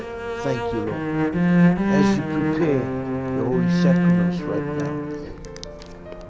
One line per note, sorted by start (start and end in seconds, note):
0.00 0.87 A#3
0.89 1.33 D#3
1.33 1.76 F3
1.76 2.17 G3
2.17 2.60 D#3
2.65 3.51 C3
3.51 4.38 F3
4.38 5.25 D3